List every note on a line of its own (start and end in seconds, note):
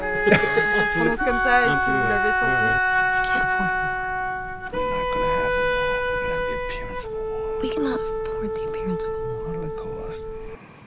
0.00 1.17 G#4
1.17 4.70 F#4
4.72 7.03 B4
7.03 10.55 A4